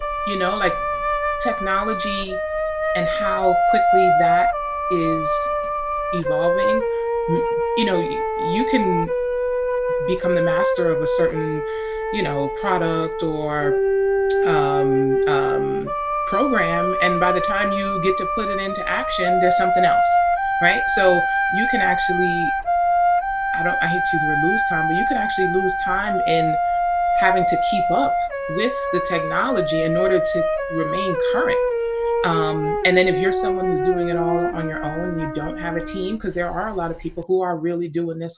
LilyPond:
\new Staff \with { instrumentName = "flute" } { \time 4/4 \tempo 4 = 53 d''2 dis''4 f''4 | d''4. c''8 ais'4 a'4 | b'4 c''8 b'8 a'2 | g'2 d''2~ |
d''8 dis''8 f''4 g''2 | f''8 g''2~ g''8 f''4~ | f''4 cis''4 dis''4 cis''8 b'8 | ais'8 gis'8 fis'4 f'8 dis'4. | }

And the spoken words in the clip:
You know, like technology and how quickly that is evolving you know you can become the master of a certain you know product or um, um, program and by the time you get to put it into action there's something else right? So you can actually i don't i hate to use the word lose time but you can actually lose time in having to keep up with the technology in order to remain current um, and then if you're someone who's doing it all on your own, you don't have a team, because there are a lot of people who are really doing this